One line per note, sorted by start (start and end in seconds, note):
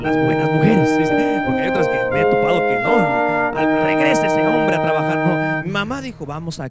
0.00 0.71 D#3
0.00 2.83 D#4
0.00 1.41 A#4
0.00 2.11 G5
0.71 1.07 D#4
1.08 1.43 D4
1.43 1.75 C4
1.43 2.82 C5
1.75 2.11 A#3
2.11 2.83 G#3
2.11 3.52 F5
2.82 3.55 A#3
2.82 3.53 D4
2.82 5.65 A#4
3.53 5.67 D#3
3.53 5.65 D#4
3.53 5.67 G5